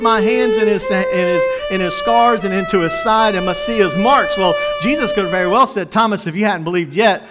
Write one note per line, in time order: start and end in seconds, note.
0.00 0.80 A4
0.80 1.58 C5
1.58 2.38 D5
2.40 3.17 E5
3.17 5.57 D5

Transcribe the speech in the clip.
my hands in his, in, his, in his scars and into his side and must see his marks. Well, Jesus could have very well said, Thomas, if you hadn't believed yet,